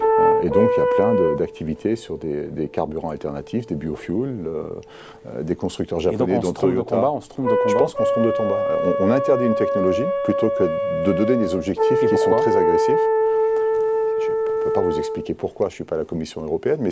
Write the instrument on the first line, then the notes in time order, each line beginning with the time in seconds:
horn
0.00 A4
0.50 B4
1.44 A4
7.43 B4
7.95 C#5
11.76 A4